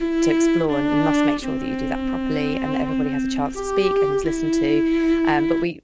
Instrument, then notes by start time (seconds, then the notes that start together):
viola
0.00 E4
0.68 D4
1.42 C4
3.54 G4
4.24 E4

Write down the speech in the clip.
to explore, and you must make sure that you do that properly and that everybody has a chance to speak and is listened to. Um, but we,